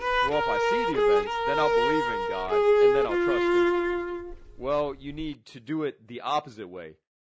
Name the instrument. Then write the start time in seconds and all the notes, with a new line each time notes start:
violin
0.00 B4
0.32 A#4
0.94 G#4
1.26 A#4
2.48 G#4
3.08 F4